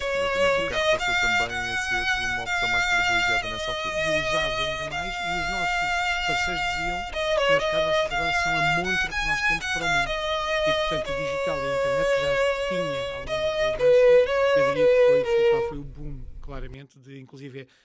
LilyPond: \new Staff \with { instrumentName = "violin" } { \time 4/4 \tempo 4 = 122 cis''4. dis''8 f''4 fis''4~ | fis''4 f''2 dis''4~ | dis''2 f''2~ | f''2~ f''8 dis''8 cis''8 dis''8~ |
dis''8 f''4. fis''8 gis''4 fis''8 | f''8 dis''2 cis''4.~ | cis''2. dis''4 | b'4 cis''4 b'4 ais'4 | }